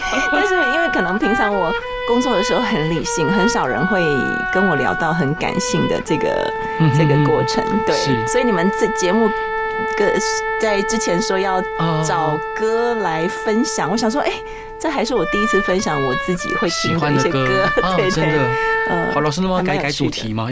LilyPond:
\new Staff \with { instrumentName = "oboe" } { \time 4/4 \tempo 4 = 99 fis'2 g'8 ais'8 b'4~ | b'4 ais'4 fis'2~ | fis'4 b'4 a'2~ | a'1~ |
a'1~ | a'1~ | a'4 d''4 cis''4 d''8 e''8 | a'8 d''4 cis''8 a'2 | }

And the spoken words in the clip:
但是因为可能平常我工作的时候很理性，很少人会跟我聊到很感性的这个这个过程。对，所以你们这节目。歌在之前说要找歌来分享，我想说，哎，这还是我第一次分享我自己会喜欢的歌， 对，真的，呃，好，老师，那么改改主题吗？